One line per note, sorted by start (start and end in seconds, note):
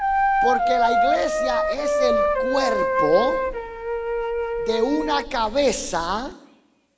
0.00 0.58 G5
0.58 1.16 F5
1.16 1.74 D#5
1.76 2.34 D5
2.34 3.52 C5
3.52 5.29 A#4